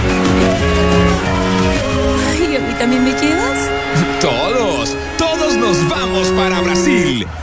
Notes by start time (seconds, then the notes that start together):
0.00 F#2 A#3 C#4 F#4
0.58 F3 C#4 G#4 C#5
1.17 F#3 A#4 D#5
1.77 G#3 C4 G#4
2.37 C#3 C#4 F5
4.73 G#5
5.06 D#4
5.31 C#4 F4 C#5
5.94 F#3 F#4 A#5
6.54 F4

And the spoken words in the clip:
Ay, ¿a mí también me llevas? Todos, todos nos vamos para Brasil.